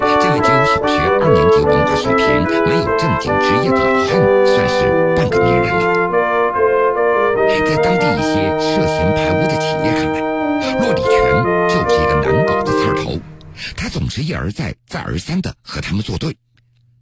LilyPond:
<<
  \new Staff \with { instrumentName = "trumpet" } { \time 4/4 \tempo 4 = 147 d''4 e''4 d''4 cis''4 | d''4 e''4 b'4 c''4 | d''4 e''4 d''2~ | d''4 f''2 d''4 |
c''4 d''4 dis''4 f''4 | g''1~ | g''2. f''4 | dis''4 d''4 dis''4 c''4 | }
  \new Staff \with { instrumentName = "horn" } { \time 4/4 a'2~ a'8 b'4 a'8~ | a'8 gis'8 a'4 gis'4 a'4 | g'1~ | g'4 f'4 a'4 ais'4 |
c''4 ais'2.~ | ais'1~ | ais'2 c''2 | a'4 ais'2. | }
  \new Staff \with { instrumentName = "trombone" } { \time 4/4 fis'4 e'4 fis'4 e'4 | d'4 e'2. | d'4 c'4 b2~ | b4 c'4 f'2~ |
f'2 dis'4. d'8 | dis'1~ | dis'2. f'4~ | f'2 dis'8 f'8 g'4 | }
  \new Staff \with { instrumentName = "tuba" } { \time 4/4 d'4 cis'4 d'8 g8 a4 | b4 c'8 d'8 e'4 a4 | b4 c'4 g2 | e4 a4 f4 ais4 |
a4 ais8 gis8 g8 dis8 ais4 | dis1 | dis'4. d'8 c'8 ais8 a4 | f4 ais4 g4 dis4 | }
>>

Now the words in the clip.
这位只有小学二年级文化水平、没有正经职业的老汉，算是半个名人了。在当地一些涉嫌排污的企业看来，骆礼全就是一个难搞的刺儿头，他总是一而再、再而三的和他们作对。